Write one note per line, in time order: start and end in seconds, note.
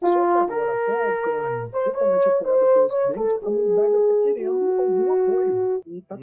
0.01 0.49 F4
0.49 1.71 A#4
1.72 1.94 C5
1.94 2.43 C#5
2.44 2.89 C5
2.89 3.14 C#5
3.16 3.40 A4
3.42 4.38 G#4
4.38 5.82 F#4